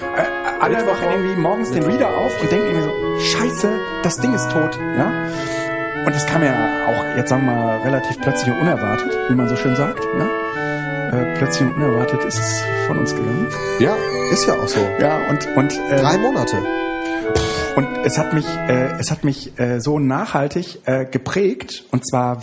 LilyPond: <<
  \new Staff \with { instrumentName = "trumpet" } { \time 4/4 \tempo 4 = 101 cis''2. dis''4~ | dis''4 cis''2 b'4~ | b'4 e''4 fis''2~ | fis''16 g''8 a''4 g''4 fis''4 e''16~ |
e''8. cis''4 fis''4 e''8 d''8 cis''16~ | cis''16 d''8 e''4 d''2~ d''16~ | d''8. e''4~ e''16 fis''8 g''8 a''4 | g''4 fis''2 e''4 | }
  \new Staff \with { instrumentName = "oboe" } { \time 4/4 gis'4 ais'2 b'4~ | b'2 ais'4 fis'4 | gis'4 a'2.~ | a'4.~ a'16 b'8 cis''8 d''8 cis''8 b'16~ |
b'8. a'2 gis'4 a'16~ | a'2~ a'8. b'8 c''8 d''16~ | d''8. a'4.~ a'16 b'8 c''8 b'8~ | b'4 cis''4 b'8 a'8 gis'4 | }
  \new Staff \with { instrumentName = "horn" } { \time 4/4 f'2 fis'2 | gis'2 fis'8 e'8 dis'4 | e'2 d'2~ | d'8. e'4 d'8 e'8 fis'4 b16~ |
b8. e'4 d'8 cis'8 b4 e'16~ | e'16 d'8 e'8 g'8 fis'4 g'4~ g'16~ | g'4.~ g'16 fis'2~ fis'16~ | fis'8 e'4 dis'16 cis'16 dis'4 e'4 | }
  \new Staff \with { instrumentName = "tuba" } { \time 4/4 cis'4 ais4 fis4 b8 ais8 | gis8 fis8 e4 fis4 b,4 | e4 cis4 d4 d'4~ | d'8. cis'4 b4. a8 gis16~ |
gis8. a4 d4 e4 a16~ | a8. a,4 d4 g8 a8 b16~ | b8. cis'4~ cis'16 d'4 dis'4 | e'4 a4 b4 e4 | }
>>